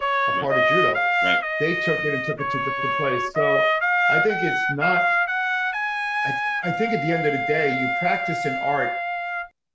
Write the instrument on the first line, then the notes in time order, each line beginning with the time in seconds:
trumpet
0.00 C#5
0.49 D#5
0.94 F5
1.42 D#5
2.37 C#5
3.34 D#5
3.80 F5
4.28 F#5
4.80 F5
5.27 F#5
5.72 G#5
6.63 F5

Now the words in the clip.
a Right. part of judo right, they took it and took it to a different place. So I think it's not. I, th- I think at the end of the day, you practice an art